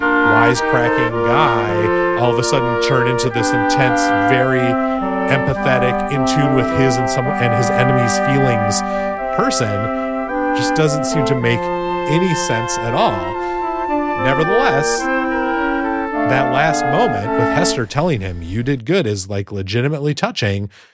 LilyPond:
<<
  \new Staff \with { instrumentName = "flute" } { \time 4/4 \tempo 4 = 108 ais'4. c''8 d''4 c''4 | d''2 g''4 f''4 | e''4 d''2 e''4~ | e''4 d''2.~ |
d''8 e''2 g''4 e''8~ | e''8 a''2.~ a''16 ais''16 | a''2 g''2~ | g''4 f''2 e''4 | }
  \new Staff \with { instrumentName = "oboe" } { \time 4/4 f'4 g'8 a'8 ais'4 a'4 | ais'2 g'2~ | g'4 a'4 g'2~ | g'1~ |
g'1 | c''1~ | c''4 d''2 c''8 ais'8~ | ais'8 a'4. gis'4 a'4 | }
  \new Staff \with { instrumentName = "clarinet" } { \time 4/4 d'4 dis'4 f'2~ | f'2 d'2 | c'2 b4 c'4~ | c'4 b2.~ |
b8 c'2 d'4 c'8~ | c'8 f'2.~ f'8~ | f'2. e'4~ | e'4 a4 b4 cis'4 | }
  \new Staff \with { instrumentName = "bassoon" } { \time 4/4 ais4 dis4 ais,4 f4 | ais2 b2 | c'4 fis4 g4 c8 d8 | e8 c8 g2.~ |
g8 c'2 b4 c'8 | a8 f2 f'4 e'8 | f'8 e'8 d'8 c'8 ais4 c'4 | cis'4 d'4 d4 a4 | }
>>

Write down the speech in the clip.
wisecracking guy, all of a sudden turn into this intense, very empathetic, in tune with his and some and his enemy's feelings person, just doesn't seem to make any sense at all. Nevertheless, that last moment with Hester telling him you did good is like legitimately touching.